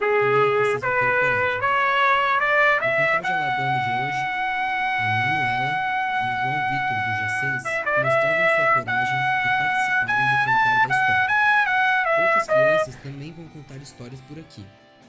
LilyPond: \new Staff \with { instrumentName = "trumpet" } { \time 4/4 \tempo 4 = 149 gis'2 b'2 | cis''2 d''4 e''4 | fis''1~ | fis''1~ |
fis''2. e''8 d''8 | e''2 fis''2~ | fis''4 gis''4 a''4 fis''4 | gis''4 fis''4 e''4 dis''4 | }